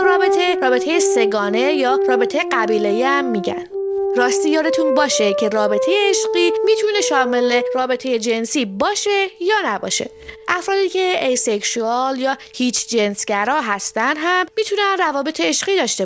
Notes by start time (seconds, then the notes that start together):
0.01 G4
0.44 F#4
0.90 G4
1.40 F#4
1.86 G4
2.30 F4
3.70 G4
4.62 C5
5.07 D5
5.54 C5
5.99 A4
6.92 B4
7.84 A4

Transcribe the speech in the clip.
رابطه رابطه سه‌گانه یا رابطه قبیله هم میگن. راستی یادتون باشه که رابطه عشقی می‌تونه شامل رابطه جنسی باشه یا نباشه. افرادی که asexual یا هیچ جنسگرا هستن هم می‌تونن روابط عشقی داشته